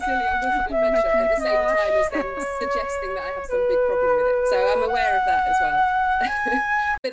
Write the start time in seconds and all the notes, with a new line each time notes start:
0.00 F#5
0.70 E5
1.40 D#5
2.10 C#5
3.49 B4
4.87 F#5
6.26 G#5